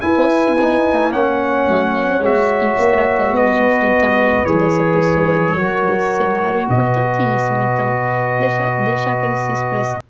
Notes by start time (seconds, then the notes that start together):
0.00 E4 B4 G#5
0.60 D#4
1.10 A#3 C#4 C#5 F#5
1.69 F#3
2.19 G#3 F#4 E5
2.78 A#3
3.31 B3 B4 D#5
4.44 E3 G#4 C#5
5.56 F#3 F#4 A#4
6.68 B2 B4 D#5